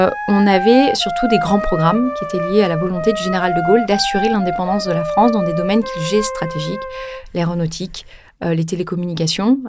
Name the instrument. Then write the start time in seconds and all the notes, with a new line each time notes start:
flute
0.00 G#5
0.48 G5
0.99 F5
1.46 D#5
1.94 D5
2.92 D#5
3.38 F5
3.89 G5
4.38 F5
4.62 D#5
4.84 D5
5.81 C5